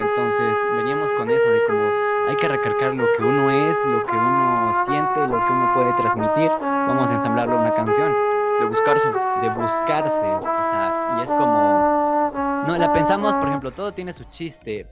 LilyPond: \new Staff \with { instrumentName = "trombone" } { \time 4/4 \tempo 4 = 141 gis'2. ais'4 | gis'2. ais'8 gis'8~ | gis'4. f'2 fis'8~ | fis'8 f'2 dis'4 cis'8~ |
cis'4. dis'4 gis'4.~ | gis'8 a'4 fis'4 e'4 dis'8~ | dis'8 e'2 d'4.~ | d'4 cis'4 d'4 cis'4 | }